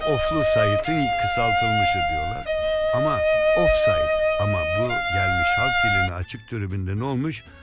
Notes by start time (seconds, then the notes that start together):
0.00 D#5
0.84 F5
2.45 D#5
4.89 F5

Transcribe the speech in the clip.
Offlu sayıtın kısaltılmışı diyorlar. Ama offside. Ama bu gelmiş halk diline açık tribünde ne olmuş?